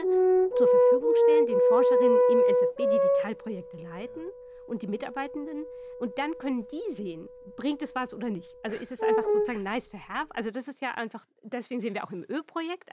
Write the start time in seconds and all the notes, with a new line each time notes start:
0.00 F#4
0.51 B4
1.01 A#4
1.48 B4
2.76 C#5
3.25 B4
8.99 A4
9.24 G#4